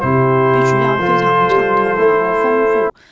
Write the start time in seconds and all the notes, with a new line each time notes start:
0.00 C3 E4 G4 C5
0.97 F3 F4 A4
1.47 G3
1.96 A3 E4